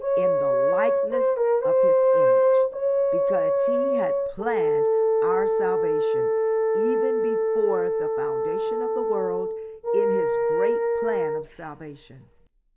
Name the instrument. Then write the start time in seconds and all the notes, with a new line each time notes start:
horn
0.00 C#5
1.10 C5
1.36 A#4
1.61 C5
2.72 C#5
4.38 A4
9.83 A#4